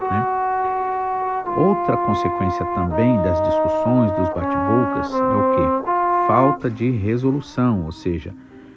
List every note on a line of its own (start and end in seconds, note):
0.00 1.44 F#4
1.44 2.89 F4
2.89 4.36 D#4
4.37 5.10 C#4
5.10 5.83 C4
5.85 6.59 F4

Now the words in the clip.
Né. Outra consequência também das discussões, dos bate-bocas, é o que? Falta de resolução, ou seja,